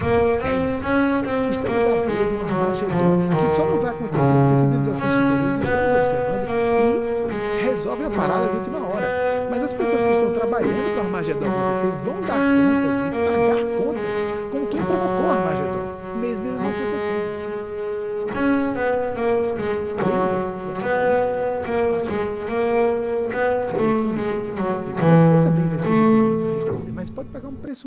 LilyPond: \new Staff \with { instrumentName = "double bass" } { \time 4/4 \tempo 4 = 72 ais8 c'8 cis'8 c'8 ais8 gis8 fis8 f8 | dis4 cis4 cis'8. b4 ais16~ | ais8. gis4 fis4 b4 ais16~ | ais8. gis4 fis4 cis'4 ais16~ |
ais8. gis4 fis2~ fis16 | gis2 cis'8 b8 ais8 gis8 | fis4 b4 ais8 gis8 ais4 | b8 a8 gis8 fis8 e4 a4 | }